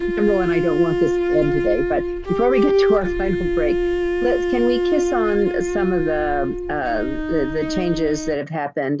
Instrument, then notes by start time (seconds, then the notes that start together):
viola
0.00 F4
2.25 G4
3.02 F4
6.84 D#4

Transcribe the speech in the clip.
number one, I don't want this to end today, but before we get to our final break, let's can we kiss on some of the uh, the, the changes that have happened,